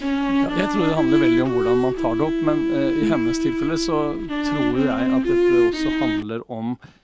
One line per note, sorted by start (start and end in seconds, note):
0.00 0.48 C#4
0.48 0.95 D4
0.95 1.44 E4
1.46 1.94 F#4
1.97 4.28 E4
4.28 4.74 D4
4.74 5.23 C4
5.25 5.73 F4
5.73 6.21 D#4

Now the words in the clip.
Ja, jeg tror det handler veldig om hvordan man tar det opp, men eh, i hennes tilfelle så tror jo jeg at dette også handler om